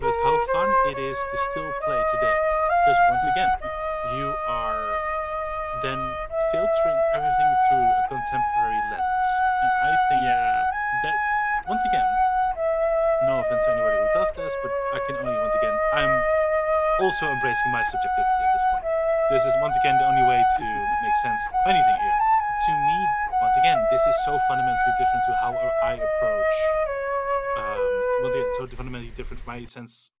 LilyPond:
\new Staff \with { instrumentName = "flute" } { \time 4/4 \tempo 4 = 67 ais'8 c''8 cis''4 dis''4 f''8 fis''8 | dis''2. e''4 | fis''4 gis''4 fis''2 | gis''4 fis''4 e''4 dis''4 |
cis''4 dis''2 gis''4 | fis''4 e''4 fis''4 gis''4 | fis''8 gis''16 a''16 gis''4 fis''8 e''8 fis''4~ | fis''8 e''8 dis''4 cis''4 b'4 | }